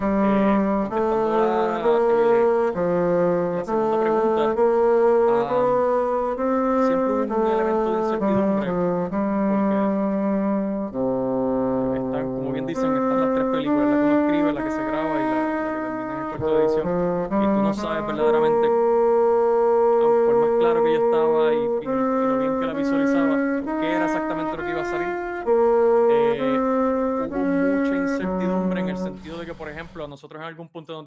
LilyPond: \new Staff \with { instrumentName = "bassoon" } { \time 4/4 \tempo 4 = 66 g4 a4 ais4 f4 | a4 ais4 b4 c'4 | a4 g8 f8 g2 | c2 c'4 d'4 |
dis'2 dis8 f8 g8 gis8 | ais1 | c'4 cis'4 dis'4 f'4 | ais4 c'4 cis'4 fis4 | }